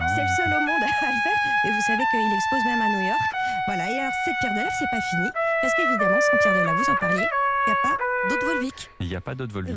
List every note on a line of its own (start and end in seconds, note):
0.00 0.66 F#5
0.66 1.99 G#5
1.99 3.32 A5
3.33 5.33 F#5
5.34 5.98 E5
5.98 6.65 D5
6.65 6.98 C#5
7.00 7.17 D5
7.17 7.31 E5
7.31 7.98 C#5
7.99 8.66 B4